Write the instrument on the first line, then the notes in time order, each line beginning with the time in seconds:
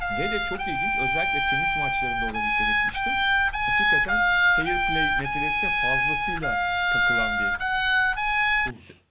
oboe
0.00 F5
0.58 G5
2.33 G#5
2.93 G5
3.52 G#5
4.08 F5
4.64 G5
5.23 G#5
6.41 F5
7.59 F#5
8.16 G#5